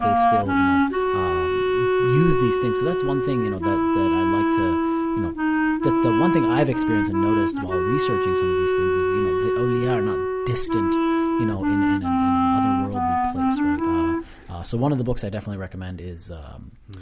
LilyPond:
\new Staff \with { instrumentName = "clarinet" } { \time 4/4 \tempo 4 = 135 ais4 cis'4 fis'2~ | fis'1 | e'1 | dis'4 e'2 dis'4 |
e'4 cis'16 fis'2~ fis'8.~ | fis'1 | e'2 d'4 c'4~ | c'4 b4 c'8 d'8 e'4 | }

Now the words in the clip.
They still, you know, um, use these things. So that's one thing, you know, that that I like to, you know, that the one thing I've experienced and noticed while researching some of these things is, you know, the awliya are not distant, you know, in in an in an otherworldly place, right? Uh, uh, so one of the books I definitely recommend is um,